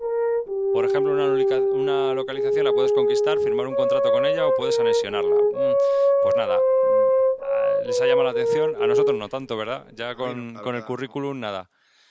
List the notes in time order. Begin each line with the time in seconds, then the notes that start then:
0.00 A#4
0.46 G4
2.31 G#4
3.68 C#5
4.37 C5
4.60 A#4
5.08 G#4
5.53 C#5
6.45 C5
7.38 C#5
7.85 B4
8.31 A#4
8.75 G#4